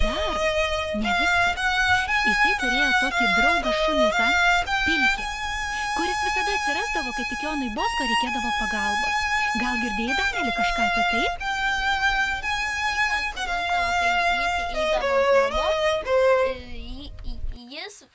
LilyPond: \new Staff \with { instrumentName = "violin" } { \time 4/4 \tempo 4 = 116 dis''2 f''4 fis''4 | gis''4 fis''4 f''4 dis''4 | f''4 g''4 gis''2~ | gis''2. ais''4 |
gis''2.~ gis''8 g''8 | f''2 g''2 | gis''4.~ gis''16 fis''16 f''2~ | f''8 dis''8 cis''4 dis''4 c''4 | }